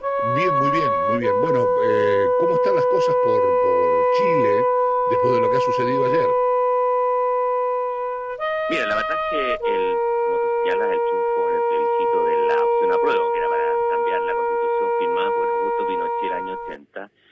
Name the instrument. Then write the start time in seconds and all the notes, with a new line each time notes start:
saxophone
0.00 C#5
1.21 B4
8.38 D#5
9.59 A#4